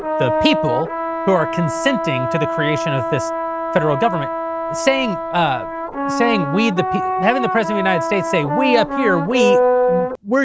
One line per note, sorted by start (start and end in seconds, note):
0.00 0.85 D#4
0.85 5.92 E4
5.93 6.76 C#4
6.76 7.60 F#4
7.60 8.44 E4
8.47 8.87 D4
8.87 9.29 C#4
9.30 10.14 B3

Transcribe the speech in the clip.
the people who are consenting to the creation of this federal government. Saying, uh, saying we, the pe- having the president of the United States say, "We up here, we, we're